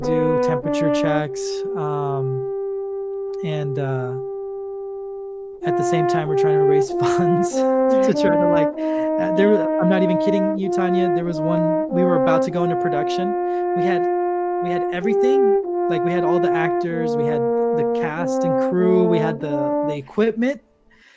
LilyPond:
\new Staff \with { instrumentName = "horn" } { \time 4/4 \tempo 4 = 96 b4 d'4 g'2~ | g'1~ | g'4 f'4 g'4 f'4 | c'4 d'4 dis'2~ |
dis'4 f'4 dis'4 c'4 | f'1 | g'4 f'2 ais4~ | ais4 c'4 a4 d'4 | }